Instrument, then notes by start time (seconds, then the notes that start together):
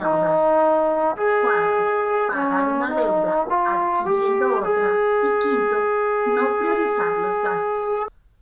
trombone
0.00 D#4
1.16 G#4
2.32 C#4
2.88 D#4
3.49 F4
4.05 G4
4.64 G#4